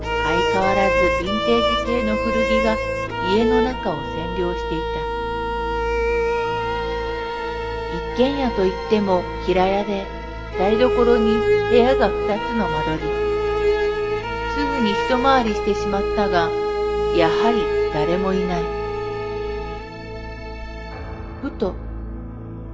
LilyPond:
\new Staff \with { instrumentName = "violin" } { \time 4/4 \tempo 4 = 97 ais'4 c''4 d''4 c''4~ | c''4 ais'8 a'8 ais'2~ | ais'1~ | ais'1~ |
ais'4 gis'2. | ais'4 gis'2 ais'4~ | ais'4 gis'2.~ | gis'1 | }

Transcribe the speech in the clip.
相変わらずヴィンテージ系の古着が家の中を占領していた。一軒家といっても平屋で、台所に部屋が二つの間取り。すぐに一回りしてしまったが、やはり誰もいない。ふと、